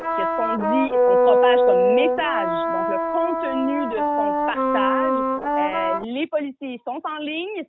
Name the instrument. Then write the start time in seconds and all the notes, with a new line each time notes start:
trombone
0.00 E4
0.59 D#4
0.89 B3
2.21 E4
3.95 D4
4.53 C4
5.43 D4
5.71 E4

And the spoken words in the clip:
que ce qu'on dit et ce qu'on propage comme message, donc le contenu de ce qu'on partage, euh, les policiers sont en ligne.